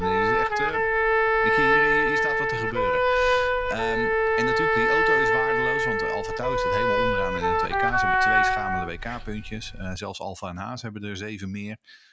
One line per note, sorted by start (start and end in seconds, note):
0.00 0.50 A4
0.50 0.72 G#4
0.72 2.73 A4
2.74 3.75 B4
3.77 6.41 A4
6.41 7.41 B4
7.41 7.66 A4
7.70 7.91 G4
7.91 8.92 F#4